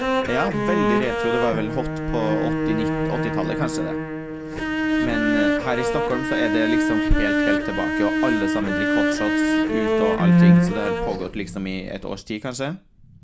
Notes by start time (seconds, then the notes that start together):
0.00 C4
0.25 A#3
0.52 G#3
1.03 A#3
1.52 D#3
4.58 D#4
5.10 D4
5.60 A#3
6.10 D#4
7.12 D4
7.61 D#4
8.67 D4
9.16 D#4
9.67 A3
10.18 F3
10.68 A#3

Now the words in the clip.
Ja, veldig retro. Det var vel hot på 80 90 80-tallet, kanskje det. Men eh, her i Stockholm så er det liksom helt, helt tilbake, og alle sammen drikker hotshots ut og allting, så det har pågått liksom i et års tid, kanskje.